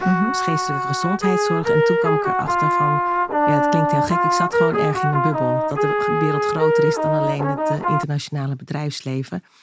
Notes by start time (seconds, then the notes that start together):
0.00 F#4
1.21 G#4
1.64 A#4
2.04 G#4
2.24 F#4
2.47 F4
3.31 D4
4.09 F4
4.51 A#4
4.73 G#4
4.94 F#4
5.14 F4
5.33 D#4
5.76 G#4
6.58 A#4
6.96 D#4
7.42 C#4
7.57 D#4
7.83 F4